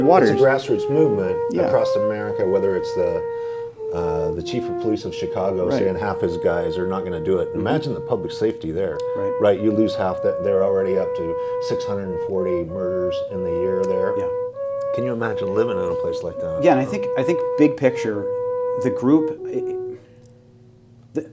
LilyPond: \new Staff \with { instrumentName = "horn" } { \time 4/4 \tempo 4 = 96 g'4 gis'4 ais'8 c''4 ais'8~ | ais'2 a'4 f'4 | ais'1~ | ais'2~ ais'16 b'4 cis''8.~ |
cis''4~ cis''16 b'2 ais'8 c''16~ | c''16 cis''4 b'2 cis''8.~ | cis''16 b'4.~ b'16 cis''4 b'4~ | b'8 ais'8 b'4. ais'8 fis'4 | }